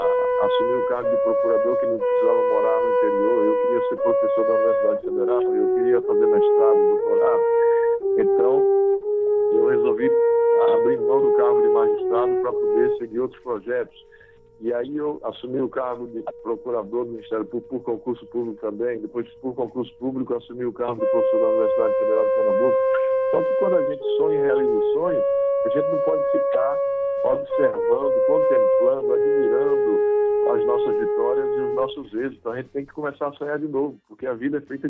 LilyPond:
\new Staff \with { instrumentName = "horn" } { \time 4/4 \tempo 4 = 60 b'4 cis''4 b'2 | cis''4 fis'4 gis'4 ais'4 | g'4 gis'4 ais'4 gis'4 | fis'8 gis'8 ais'2.~ |
ais'1~ | ais'4 c''2. | gis'4 cis''2~ cis''8 c''16 ais'16 | c''4 gis'2. | }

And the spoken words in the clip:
assumir o cargo de procurador que não precisava morar no interior. Eu queria ser professor da Universidade Federal, eu queria fazer mestrado, doutorado. Então, eu resolvi abrir mão do cargo de magistrado para poder seguir outros projetos. E aí eu assumi o cargo de procurador do Ministério Público por concurso público também. Depois, por concurso público, assumi o cargo de professor da Universidade Federal de Pernambuco. Só que quando a gente sonha e realiza o sonho, a gente não pode ficar observando, contemplando, admirando as nossas vitórias e os nossos êxitos. Então a gente tem que começar a sonhar de novo, porque a vida é feita